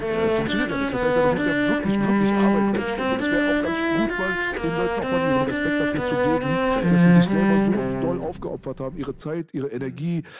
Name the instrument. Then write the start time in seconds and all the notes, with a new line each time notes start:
cello
0.00 A3
0.47 D4
0.69 C#4
0.92 B3
1.36 D4
1.83 G3
2.76 A#3
2.98 C4
3.19 D4
3.64 E4
4.09 F4
4.57 A#3
5.02 C4
5.50 D4
5.96 B3
6.41 C4
6.82 F3
7.26 G3
7.75 C3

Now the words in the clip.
ja. Das funktioniert ja nicht. Das heißt ja, du musst ja wirklich, wirklich Arbeit reinstecken. Und es wäre auch ganz gut, mal den Leuten auch mal ihren Respekt dafür zu geben, Safe. dass sie sich selber so doll aufgeopfert haben, ihre Zeit, ihre Energie,